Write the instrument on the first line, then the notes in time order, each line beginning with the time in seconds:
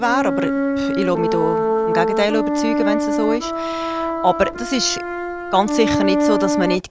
bassoon
0.00 C#4
1.12 A3
2.26 D4
3.40 E4
4.53 F4
5.65 D4